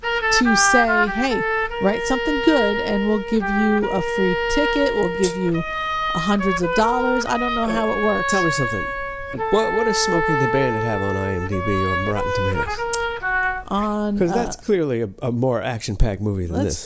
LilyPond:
\new Staff \with { instrumentName = "oboe" } { \time 4/4 \tempo 4 = 141 ais'8 a'8 g'4 f'8 g'8 a'4 | ais'1 | g'4 ais'2.~ | ais'4 dis''2 cis''8 b'8 |
ais'4 dis''4 cis''2~ | cis''2 a'2~ | a'2. cis''4~ | cis''8 b'4 ais'16 gis'16 ais'4 fis'4 | }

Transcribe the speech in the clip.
to say, "Hey, write something good and we'll give you a free ticket, we'll give you uh, hundreds of dollars." I don't know how it works. Tell me something. What what does Smokey the Bandit have on IMDb or Rotten Tomatoes? on Because uh, that's clearly a, a more action-packed movie than let's this.